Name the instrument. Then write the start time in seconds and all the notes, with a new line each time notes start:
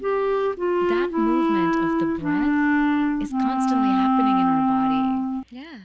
clarinet
0.00 G4
0.57 F4
1.10 E4
2.20 D4
3.28 C4